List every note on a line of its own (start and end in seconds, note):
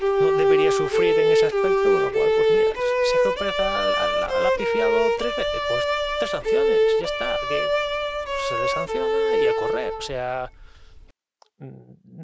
0.00 0.92 G4
0.92 1.51 A4
1.51 2.12 G4
2.13 2.74 A4
2.75 3.36 B4
3.36 4.27 D5
4.28 4.58 C5
4.58 5.18 A#4
5.18 6.41 D5
6.44 7.04 A4
7.04 8.26 D5
8.26 8.86 C#5
8.86 10.09 A4